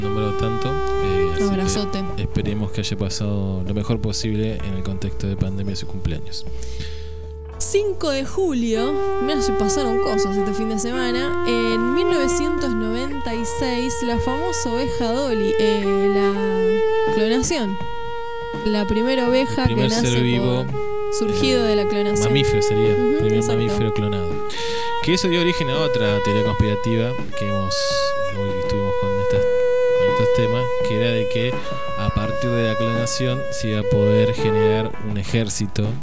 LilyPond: \new Staff \with { instrumentName = "violin" } { \time 4/4 \tempo 4 = 55 g'2 a'2~ | a'1 | g'2 f'2 | ais'2 a'8 g'8 a'4 |
ais'2. gis'4~ | gis'2~ gis'8 ais'8 b'4~ | b'4 cis''4 b'2~ | b'4 cis''2 b'8 a'8 | }